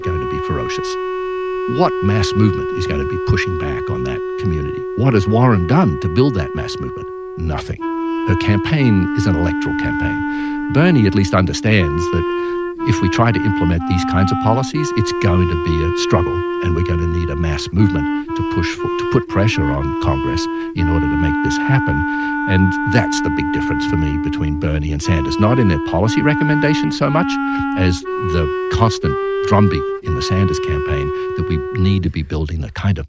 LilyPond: \new Staff \with { instrumentName = "clarinet" } { \time 4/4 \tempo 4 = 60 fis'1~ | fis'2.~ fis'8. e'16~ | e'8. d'2. f'16~ | f'8. e'8 d'8 c'4 f'4~ f'16~ |
f'4.~ f'16 d'8 e'8 f'8 e'16 d'16 e'16~ | e'8. d'2.~ d'16~ | d'4 e'4 d'4 cis'4 | fis'4 g'4 fis'2 | }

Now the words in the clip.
going to be ferocious what mass movement is going to be pushing back on that community? What has Warren done to build that mass movement? Nothing. Her campaign is an electoral campaign. Bernie at least understands that if we try to implement these kinds of policies, it's going to be a struggle, and we're going to need a mass movement to push for, to put pressure on Congress in order to make this happen. And that's the big difference for me between Bernie and Sanders, not in their policy recommendations so much as the constant drumbeat in the Sanders campaign that we need to be building the kind of